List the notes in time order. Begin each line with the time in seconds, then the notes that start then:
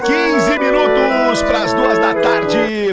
0.00 A#3 C#4 C#5 F#5
0.31 E5
0.54 B3 F#4 B4 D5
0.81 A3
1.08 G#3 E4 E5
1.34 D5
1.61 A3 A4 C#5
2.13 E3 G#4 B4
2.42 D4